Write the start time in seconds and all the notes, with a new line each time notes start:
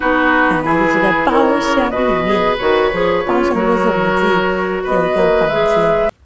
0.00 B3 D#4 F#4 B4
0.62 E3 E4 G#4
1.29 D#3 A#4 C#5
1.60 C#3
1.90 B2 F#4 B4 D#5
2.26 G#4
2.58 D#3 F#4 C#5
2.92 F3 G#4
3.24 C#3 F4
3.53 F#3 F#4 A#4
4.83 B3 B4 D#5
5.15 A#3
5.48 G#3 G#4 E5